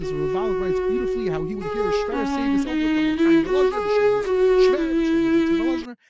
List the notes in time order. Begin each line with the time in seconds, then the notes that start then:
0.01 F#4
1.61 G#4
2.12 C#4
2.66 D#4
3.17 E4
3.45 F#4
3.71 G#4
4.25 F#4
4.76 E4